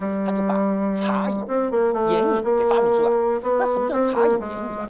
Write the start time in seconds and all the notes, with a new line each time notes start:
0.00 G3
1.47 C4
1.71 A#3
1.93 A3
2.43 A#3
3.42 B3
3.92 C4
4.14 A#3
4.39 G#3